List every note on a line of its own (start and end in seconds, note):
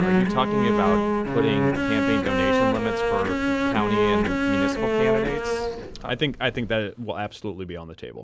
0.00 0.25 F#3
0.26 1.25 G#3
1.25 1.75 C#3
1.75 2.25 C#4
2.26 2.75 C4
2.75 3.25 A#3
3.27 3.75 C#4
3.75 4.25 G#3
4.27 4.75 C#4
4.75 5.25 A3
5.28 5.78 A#3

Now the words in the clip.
Are you talking about putting campaign donation limits for county and municipal candidates? I think I think that will absolutely be on the table.